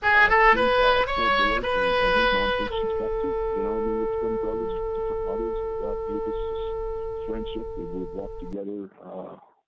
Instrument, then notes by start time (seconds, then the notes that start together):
oboe
0.02 G#4
0.29 A4
0.56 B4
1.06 C#5
1.62 B4
2.70 A4